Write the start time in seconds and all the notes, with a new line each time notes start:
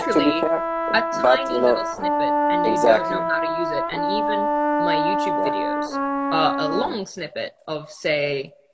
0.00 E4
2.00 D4
2.94 E4
3.94 D4
5.90 C#4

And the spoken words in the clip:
To be fair, a But, tiny you know, little snippet and you exactly. don't know how to use it and even my youtube Yeah. videos are a long snippet of say